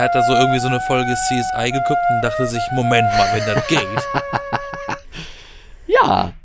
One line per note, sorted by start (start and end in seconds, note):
0.00 0.55 F5
0.55 1.67 F#5
1.69 2.22 F5
2.22 2.50 D#5
2.53 2.66 F5
2.66 2.80 F#5
2.80 3.36 F5
3.37 3.63 D#5
3.63 5.04 C#5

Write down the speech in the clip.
hat da so irgendwie so eine Folge CSI geguckt und dachte sich, Moment mal, wenn das geht, Ja,